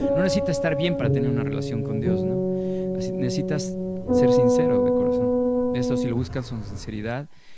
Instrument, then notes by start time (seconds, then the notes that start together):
tuba
0.00 C#4
1.03 C#3
2.04 F#3
4.07 B3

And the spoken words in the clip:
No necesitas estar bien para tener una relación con Dios, ¿no? Así- necesitas ser sincero de corazón. Eso, si lo buscas con sinceridad